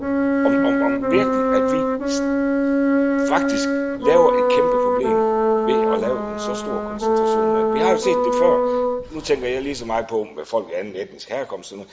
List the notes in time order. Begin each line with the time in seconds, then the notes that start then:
0.00 C#4
1.00 C4
1.99 C#4
4.01 B3
5.01 A3
6.00 G#3
6.99 A3
8.00 B3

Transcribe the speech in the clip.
om, om, om virkelig, at vi faktisk laver et kæmpe problem ved at lave en så stor koncentration. At vi har jo set det før. Nu tænker jeg lige så meget på, med folk af anden etnisk herkomst.